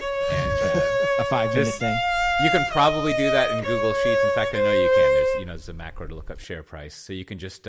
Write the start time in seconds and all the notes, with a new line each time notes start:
0.00 C#5
1.80 F5
2.70 D#5
3.63 C#5
4.53 C5